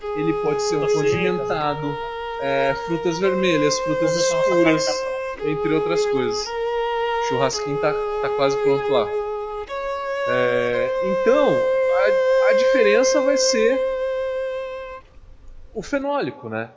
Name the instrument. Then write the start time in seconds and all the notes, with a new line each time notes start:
violin
0.00 G#4
1.62 A#4
3.22 C5
5.39 G#4
6.45 A#4
7.52 G#4
9.68 C#5
10.72 C5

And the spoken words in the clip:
ele pode ser um secas, condimentado, é, frutas vermelhas, frutas carne escuras, tá entre outras coisas. O churrasquinho tá, tá quase pronto lá. É, então, a, a diferença vai ser o fenólico, né?